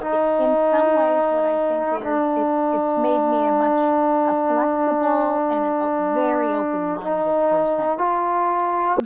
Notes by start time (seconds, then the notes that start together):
0.00 D#4
2.00 D4
7.01 D#4
7.98 F4